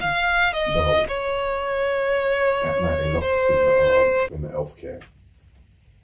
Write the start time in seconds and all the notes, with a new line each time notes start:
0.00 F5
0.53 D#5
1.07 C#5
3.21 C5